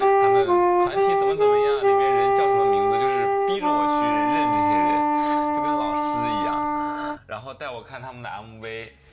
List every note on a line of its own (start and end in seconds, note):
0.00 0.44 G4
0.44 0.89 F4
0.91 1.35 G4
1.35 1.78 G#4
1.78 3.57 G4
3.58 7.16 D4